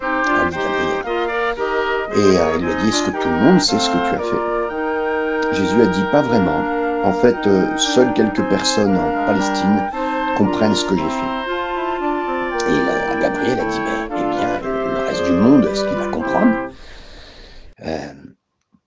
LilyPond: <<
  \new Staff \with { instrumentName = "flute" } { \time 4/4 \tempo 4 = 115 c''4 g''4 f''4 dis''4~ | dis''4 gis''4 g''4 f''4 | d''4 g''2. | f''2 g''2 |
gis''4 f''4 g''4 a''4 | ais''2 a''2 | g''2. f''4 | e''4 d''2 c''4 | }
  \new Staff \with { instrumentName = "oboe" } { \time 4/4 g'4 c''4 dis''8 d''8 ais'4 | c''8 cis''8 dis''4 ais'4 c''4 | ais'1~ | ais'1 |
c''4 ais'2 c''4 | ais'4 c''2 d''4~ | d''2 cis''4 a'8 b'8 | c''2 b'4 g'4 | }
  \new Staff \with { instrumentName = "clarinet" } { \time 4/4 dis'8 f'8 g'4 f'8 ais'8 g'4 | gis'4 dis'8 f'8 g'8 d'8 c'4 | f'4 dis'2. | d'2 dis'2~ |
dis'4 d'2 dis'4 | f'4 c'4 f'2~ | f'4 e'8 d'8 e'4 f'4 | g'4 gis'4 g'8 f'8 e'4 | }
  \new Staff \with { instrumentName = "bassoon" } { \time 4/4 c'8 d'8 dis'4 ais4 dis4 | gis8 ais8 c'8 d'8 dis'4 a4 | ais4 dis2. | ais2 dis'4 d'4 |
c'4 ais8 gis8 g4 c'4 | d'4 e'4 f'8 e'8 d'8 c'8 | ais2 a4 d'4 | c'4 f4 g4 c4 | }
>>